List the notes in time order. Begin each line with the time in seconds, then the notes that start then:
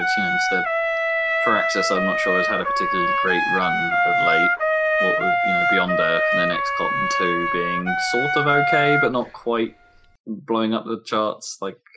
0.00 F#5
0.65 E5
1.94 D#5
2.64 C#5
3.27 G#5
3.61 F#5
3.91 F5
4.59 D#5
5.20 F5
5.87 D#5
6.53 C#5
7.85 F#5
8.46 F5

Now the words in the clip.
It's you know, it's the Firaxis. I'm not sure has had a particularly great run of late. What with you know Beyond Earth and the XCOM Two being sort of okay, but not quite blowing up the charts like